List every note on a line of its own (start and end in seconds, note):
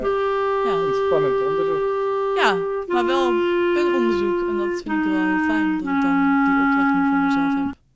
0.02 2.87 G4
2.87 4.81 F4
4.86 5.82 D#4
5.82 7.73 C#4